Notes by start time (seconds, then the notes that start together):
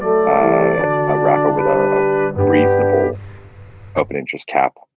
0.00 F#3 A3 A4 D5
0.40 E3 G4
0.77 D3 D4 F#4
1.55 G3 G4 B4
2.34 G2 B3 D4 G4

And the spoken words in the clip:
uh, a wrapper with a, a reasonable open interest cap